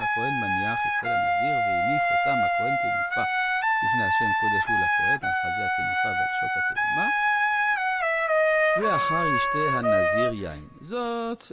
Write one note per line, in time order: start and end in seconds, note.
0.00 1.03 G#5
1.04 3.11 F5
3.11 3.62 F#5
3.62 4.65 A5
4.66 5.17 G#5
5.21 6.75 F#5
6.75 7.77 G#5
7.77 8.02 F#5
8.02 8.28 E5
8.28 8.80 D#5
8.81 9.82 C#5
9.82 10.34 D#5